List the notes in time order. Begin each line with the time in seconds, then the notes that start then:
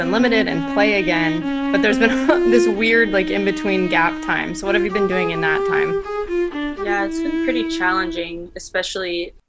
0.00 C4
0.45 C#4
0.95 D#4
1.41 C#4
1.86 C4
2.28 F4
2.75 D#4
4.65 F4
4.90 G4
5.11 G#4
5.33 G4
6.04 G#4
6.27 F4
6.52 D4
6.77 G4
6.86 F4
6.97 E4